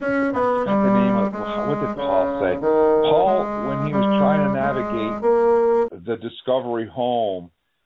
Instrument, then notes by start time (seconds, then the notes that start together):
bassoon
0.01 C#4
0.33 B3
0.65 G3
1.32 G#3
1.95 C#3
2.61 D#3
3.25 G#3
3.91 G3
4.60 G#3
5.21 A#3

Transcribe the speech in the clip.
I forgot the name of what did Paul say? Paul, when he was trying to navigate the Discovery home